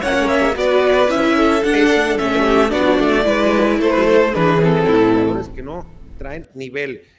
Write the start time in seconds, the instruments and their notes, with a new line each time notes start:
0.00 cello A#3, viola C#4, violin C#5 F#5
0.28 violin E5
0.53 cello B3, viola F#4, violin B4 D5
1.08 cello C#4, viola E4, violin E5
1.35 violin A4
1.63 viola D4, cello D4, violin F#5
2.17 cello A3, viola C#4, violin E5
2.43 violin G4
2.69 cello B3, viola D4, violin F#4 D5
2.99 cello A3
3.23 cello G#3, viola E4, violin B4
3.78 cello A3, violin A4 C5
3.90 violin B4
4.05 violin A4
4.33 cello E3, viola D4, violin G#4 B4
4.61 viola C4, violin A4
4.86 cello A2, violin E4